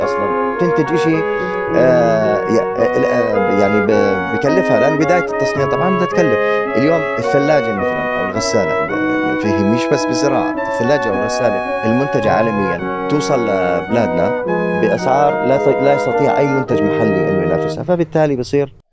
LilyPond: <<
  \new Staff \with { instrumentName = "trumpet" } { \time 4/4 \tempo 4 = 108 cis''1~ | cis''4 dis''4 f''4 fis''4 | dis''4 f''8 dis''8 cis''4 dis''4 | e''4 fis''4 dis''4 e''4 |
fis''4 gis''2 a''4 | gis''2. fis''4~ | fis''2 gis''4 fis''8 f''8~ | f''2 dis''2 | }
  \new Staff \with { instrumentName = "horn" } { \time 4/4 gis'4 ais'4 b'2 | ais'4 b'2 ais'4 | gis'2. c''4 | cis''2 b'4 ais'4 |
b'2. cis''4 | dis''4 cis''4. b'8 ais'4~ | ais'4 b'2 ais'4 | b'4 ais'8 gis'8 g'2 | }
  \new Staff \with { instrumentName = "trombone" } { \time 4/4 f'4. fis'8 gis'2 | fis'2 gis'4 cis'4 | dis'4 cis'8 dis'8 e'4 gis'4~ | gis'4 fis'2 e'4 |
fis'4 e'2~ e'8 fis'8~ | fis'2 f'4 cis'4~ | cis'4 dis'4 gis4 dis'4~ | dis'4 d'4 ais2 | }
  \new Staff \with { instrumentName = "tuba" } { \time 4/4 cis'8 c'8 ais4 gis8 fis8 e4 | fis4 b4 ais8 gis8 ais4 | c'4 cis'4 cis4 gis4 | cis'4 ais4 b4 cis'4 |
dis'4 e'4 dis'4 cis'4 | b4 cis'4 cis4 fis4~ | fis4 b4 f4 fis4 | gis4 ais4 dis2 | }
>>